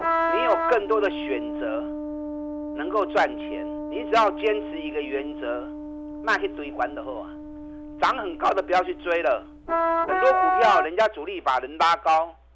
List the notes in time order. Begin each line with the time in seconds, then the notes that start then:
0.00 E4
0.78 D4
9.68 E4
10.09 F#4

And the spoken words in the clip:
你有更多的选择，能够赚钱。你只要坚持一个原则，那可以追关的后啊，涨很高的不要去追了。很多股票人家主力把人拉高，